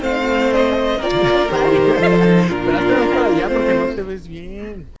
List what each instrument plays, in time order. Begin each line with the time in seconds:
0.00 cello A3, viola C4, violin C5 F5
0.54 violin D#5
0.98 cello A#3, viola F4, violin A#4 D5
1.49 cello D#3, viola G4, violin C5
1.96 cello F3, viola F4, violin A4
2.22 viola D#4
2.48 cello A#2, viola D4, violin F4 A#4
2.97 cello A#3
3.47 cello A3, viola C4, violin C5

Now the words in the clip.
pienso que este capítulo es muy padre. Pero hazte más para allá porque no te ves bien.